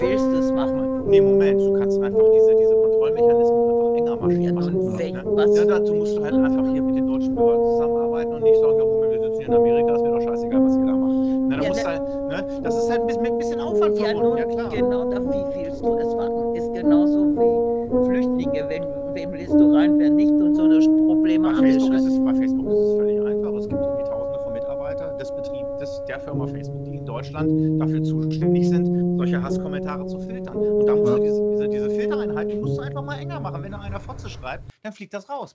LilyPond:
\new Staff \with { instrumentName = "tuba" } { \time 4/4 \tempo 4 = 57 c'4 g4 a4 ais4 | f8 fis8 gis4 c'4 ais4 | a4 ais4 c'4 cis'4 | ais4 gis8 ais8 b8 cis'8 ais4 |
d'8 ais8 b8 cis'4 d'4 dis'8~ | dis'8 c'4 gis4 cis'4.~ | cis'4 cis4 dis4 f4 | fis4 gis2 cis4 | }